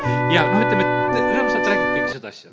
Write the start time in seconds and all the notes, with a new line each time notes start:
0.00 B2 D4 B4
0.07 F#4
1.08 B3 D5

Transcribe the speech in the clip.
Ja noh, ütleme, et rõõmsalt räägib kõike seda asja.